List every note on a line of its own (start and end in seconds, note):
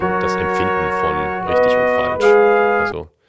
0.00 1.46 F#3
0.00 2.18 F#4
0.00 1.43 A#4
0.00 1.46 C#5
1.44 2.17 B3
1.44 2.90 B4
1.44 2.19 D#5
2.17 2.90 G#3
2.17 2.92 G#4
2.17 2.92 F5